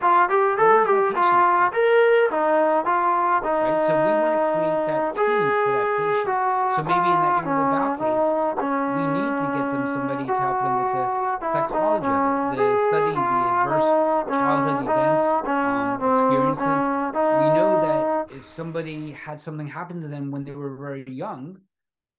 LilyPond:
\new Staff \with { instrumentName = "trombone" } { \time 4/4 \tempo 4 = 105 f'8 g'8 a'8 g'8 f'4 ais'4 | dis'4 f'4 dis'2~ | dis'4 gis'2 fis'4 | f'4 cis'4 dis'4 cis'4~ |
cis'2 fis'2 | e'8 dis'8 cis'4 gis'4 f'4 | dis'4 cis'4 dis'4 cis'4 | c'4 cis'4 dis'2 | }